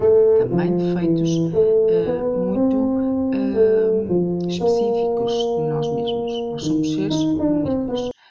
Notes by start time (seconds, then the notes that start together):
0.00 A3
0.51 F3
1.00 E3
1.53 A3
2.05 B3
2.54 C4
3.54 A3
4.08 F3
4.60 A#3
6.61 D#3
7.09 D#4
7.39 D4
7.65 C4
7.88 B3